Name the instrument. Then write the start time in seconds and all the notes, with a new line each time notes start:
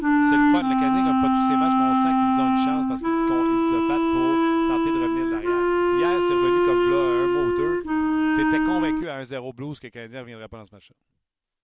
clarinet
0.00 D4
0.59 C4
3.01 E4
5.42 F4
7.84 D#4